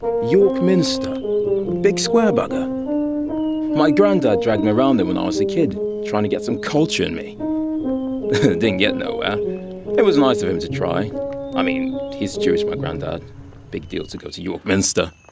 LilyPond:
\new Staff \with { instrumentName = "tuba" } { \time 4/4 \tempo 4 = 146 ais4 c'2 gis8 g8 | f4 ais4 c'4 d'4 | dis'4 d'4. ais8 dis'4~ | dis'4 g4 gis2~ |
gis2 dis'4 c'4 | gis4 cis'8 c'8 ais8 gis8 fis4 | gis2 cis4 cis'4 | c'4 cis'4 gis4 cis4 | }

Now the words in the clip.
York Minster. Big square bugger. My granddad dragged me around there when I was a kid, trying to get some culture in me. Didn't get nowhere. It was nice of him to try. I mean, he's Jewish, my granddad. Big deal to go to York Minster.